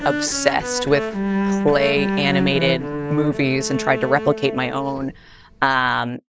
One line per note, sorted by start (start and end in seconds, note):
0.00 0.27 D4
0.31 0.58 C#4
0.60 0.88 B3
0.88 1.13 A3
1.13 1.67 G3
1.70 1.96 A3
1.96 2.23 G3
2.23 2.50 F#3
2.54 2.79 E3
2.79 3.32 D3
3.32 4.95 A3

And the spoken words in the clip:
obsessed with clay animated movies and tried to replicate my own. Um,